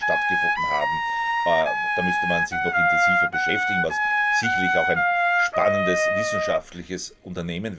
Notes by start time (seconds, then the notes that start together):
0.00 G#5
0.56 B5
0.81 A#5
1.64 G#5
2.51 F#5
2.73 F5
3.32 F#5
3.88 G#5
4.42 F#5
4.95 F5
5.53 D#5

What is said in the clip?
stattgefunden haben. Äh, da müsste man sich noch intensiver beschäftigen, was sicherlich auch ein spannendes wissenschaftliches Unternehmen